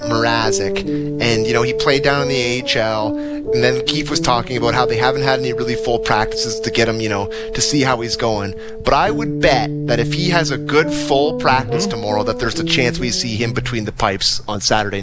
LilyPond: \new Staff \with { instrumentName = "tuba" } { \time 4/4 \tempo 4 = 139 d'4 g4 d4 a4~ | a4 b4 cis'4 d'4 | a4 d8 e8 fis8 d8 a4~ | a1~ |
a1~ | a4 d2.~ | d4 d'4 b4 ais4 | b4 e4 fis4 b,4 | }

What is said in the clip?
Mrazek, and you know he played down in the AHL, and then Keefe was talking about how they haven't had any really full practices to get him, you know, to see how he's going. But I would bet that if he has a good full practice mm-hmm. tomorrow, that there's a chance we see him between the pipes on Saturday